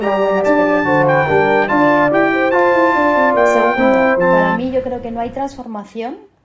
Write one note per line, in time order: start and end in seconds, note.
0.00 0.42 G3
0.00 0.84 G4
0.00 0.85 D5
0.00 0.42 A#5
0.44 0.84 D4
0.44 1.06 A5
0.84 1.25 D3
0.84 1.26 F#4
0.84 1.26 C5
1.07 1.68 G5
1.26 1.70 G3
1.26 1.68 D4
1.26 1.68 A#4
1.68 2.11 D4
1.68 2.10 F4
1.68 2.31 D5
1.68 2.09 A5
2.10 2.52 E4
2.10 2.52 G4
2.10 2.51 G5
2.33 2.95 C5
2.51 3.77 F4
2.51 2.73 F4
2.51 3.34 A5
2.73 2.93 E4
2.94 3.15 D4
2.94 3.75 D5
3.15 3.33 C4
3.33 3.75 A#3
3.33 4.18 G5
3.75 4.16 C4
3.75 4.19 E4
3.75 4.58 C5
4.16 4.58 F3
4.16 4.60 C4
4.16 4.61 A5